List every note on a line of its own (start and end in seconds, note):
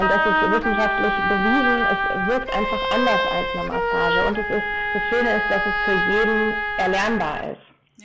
0.00 0.61 D#4
0.62 2.46 G4
2.46 3.70 C5
3.71 4.32 A#4
4.33 7.43 G#4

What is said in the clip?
Und das ist wissenschaftlich bewiesen. Es wirkt einfach anders als eine Massage. Und es ist, das Schöne ist, dass es für jeden erlernbar ist.